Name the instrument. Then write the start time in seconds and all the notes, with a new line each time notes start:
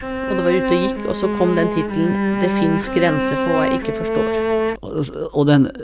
cello
0.01 C4
0.95 G#3
1.89 G3
2.85 C4
3.81 A3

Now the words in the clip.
Og da var jeg ute og gikk, og så kom den tittelen 'Det fins grenser for hva jeg ikke forstår'. Og, og den